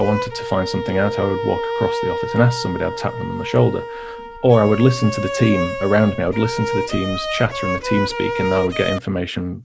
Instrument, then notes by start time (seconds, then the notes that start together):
violin
0.00 B4
0.30 A#4
4.50 C#5
6.32 A#4
6.88 D#5
7.50 C#5
7.81 B4
8.09 A#4
8.71 D#5